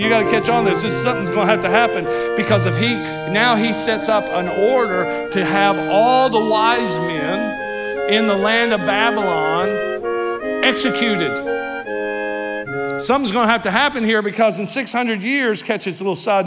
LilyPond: <<
  \new Staff \with { instrumentName = "trumpet" } { \time 4/4 \tempo 4 = 147 c''1~ | c''4 d''2 g''4~ | g''2. f''4~ | f''4 g''2~ g''8 ais''8~ |
ais''4. gis''2 f''8~ | f''8 fis''4 gis''4 f''4 dis''8~ | dis''8 cis''4 dis''4 f''4. | g''4 gis''2 f''4 | }
  \new Staff \with { instrumentName = "clarinet" } { \time 4/4 g'4. a'8 ais'4 a'4 | c''4 ais'2.~ | ais'2 c''2 | ais'2.~ ais'8 dis''8~ |
dis''2~ dis''8 c''4 cis''8~ | cis''4. dis''4. cis''8 c''8~ | c''8 ais'4 gis'2~ gis'8 | ais'4 c''2 gis'4 | }
  \new Staff \with { instrumentName = "horn" } { \time 4/4 e'8 f'8 g'4 f'8 e'8 f'4~ | f'2. dis'4~ | dis'1 | d'4 dis'2~ dis'8 fis'8~ |
fis'4. dis'4 gis'4.~ | gis'8 ais'4 gis'2~ gis'8 | fis'8 f'4 dis'4 cis'4.~ | cis'4 dis'2 cis'4 | }
  \new Staff \with { instrumentName = "tuba" } { \time 4/4 c8 d8 e4 c4 f4 | a4 ais4 ais,4 dis4~ | dis4 dis'8 d'8 c'8 ais8 gis4 | ais4 dis2~ dis8 dis'8~ |
dis'8 b4 c'4 gis4 cis'8~ | cis'8 ais4 c'4 cis'4 gis8~ | gis8 ais4 c'4 cis'4. | ais4 gis2 cis4 | }
>>